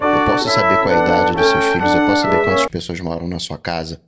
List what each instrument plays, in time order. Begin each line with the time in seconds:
0.00 tuba D4, trombone F#4, horn A4, trumpet D5
0.43 tuba C#4, trombone E4, trumpet E5
0.88 tuba B3, trombone D4, trumpet F#5
1.34 tuba A3, trombone C#4, trumpet G5
1.79 trombone D4, tuba D4, trumpet F#5
2.23 tuba G#3, horn B4, trumpet E5
2.46 tuba A#3, trombone C#4, horn C#5